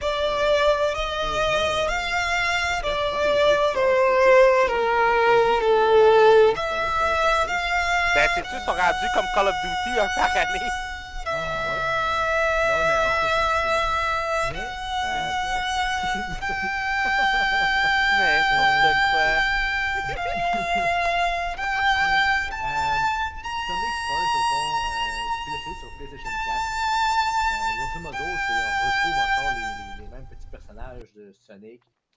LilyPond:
\new Staff \with { instrumentName = "violin" } { \time 4/4 \tempo 4 = 64 d''4 dis''4 f''4 d''4 | c''4 ais'4 a'4 e''4 | f''4 fis''2. | e''2.~ e''8 fis''8~ |
fis''4. g''2~ g''8~ | g''4. f''4. g''4 | a''4 ais''2. | a''2 g''2 | }